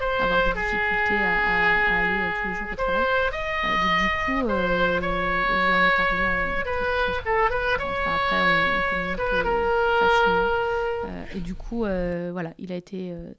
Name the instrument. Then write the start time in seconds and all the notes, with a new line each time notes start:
oboe
0.00 C5
0.55 G#4
2.78 C5
3.32 D#5
4.48 C5
5.01 C#5
6.65 B4
7.25 A4
7.50 B4
7.78 C#5
9.17 B4
9.44 A#4